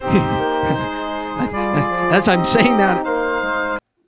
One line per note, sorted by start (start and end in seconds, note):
0.00 0.38 C4
0.00 1.52 D#4
0.00 0.77 G4
0.00 1.50 C5
0.38 0.76 A#3
0.78 1.51 G#3
0.78 2.27 G#4
1.51 1.88 G3
1.51 2.28 F4
1.51 2.24 D5
1.88 2.26 F3
2.24 3.05 C4
2.24 3.79 D#4
2.24 3.03 G4
2.24 3.00 D#5
3.04 3.42 A#3
3.04 3.79 C5
3.04 3.79 F5
3.42 3.79 G#3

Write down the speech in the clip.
As I'm saying that,